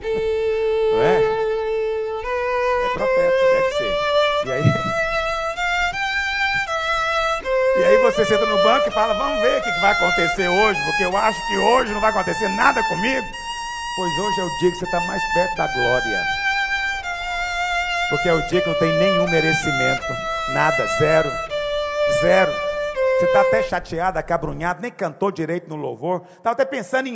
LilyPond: \new Staff \with { instrumentName = "violin" } { \time 4/4 \tempo 4 = 81 a'2. b'4 | c''4 d''4 e''4. f''8 | g''4 e''4 c''4 d''4 | dis''4 f''4 g''8 gis''8 ais''4 |
a''2 ais''2 | a''4 g''2 f''4~ | f''4 d''4 g''8 f''8 e''4~ | e''4 d''2 c''4 | }